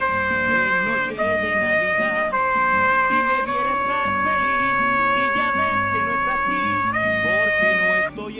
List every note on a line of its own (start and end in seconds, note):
0.00 1.14 C5
1.17 2.32 D#5
2.32 3.46 C5
3.46 6.92 C#5
6.92 8.08 D#5